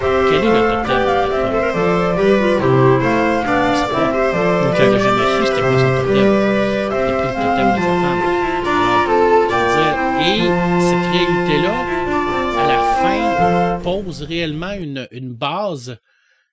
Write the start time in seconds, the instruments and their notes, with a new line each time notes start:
0.00 double bass C4, clarinet G4, viola C5, flute E5
0.41 double bass A3, clarinet A4, flute F5
0.83 double bass B3, clarinet G4, viola D5, flute G5
1.06 flute F5
1.30 double bass C4, flute E5
1.49 clarinet A4, viola C5
1.61 clarinet A#4
1.73 double bass F3, clarinet A4, flute D5
2.16 double bass G3, clarinet G4, viola B4
2.39 clarinet F4
2.58 double bass C3, clarinet E4, viola G4, flute C5
3.00 double bass A3, viola C5, flute F5
3.43 double bass B3, clarinet D4, viola D5
3.92 double bass C4, clarinet E4, flute E5
4.12 clarinet G4, viola C5
4.31 double bass F3, clarinet A4, flute D5
4.72 double bass G3, clarinet G4, viola B4
4.98 viola D5
5.17 double bass C4, flute E5
5.41 viola C5
5.51 viola B4
5.61 double bass C3, viola C5
6.05 double bass G3, viola B4, flute D5
6.90 double bass C4, viola C5, flute E5
7.31 double bass G#3, clarinet C4, flute F5
7.57 double bass G3
7.76 double bass F3, clarinet F4, flute A5
8.23 double bass F4
8.41 double bass E4
8.64 double bass D4, viola D5, flute A#5
9.04 double bass C4, viola A4, flute A5
9.49 double bass A#3, viola D5, flute G5
9.92 double bass C4, clarinet E4, viola C5
10.36 double bass F3, clarinet F4, flute A5
11.64 double bass F4
11.87 double bass E4
12.06 double bass D4, viola D5
12.31 double bass C4
12.51 double bass A#3, flute G5
12.93 double bass C4, clarinet E4, viola C5
13.16 flute F5
13.36 double bass F3, clarinet A4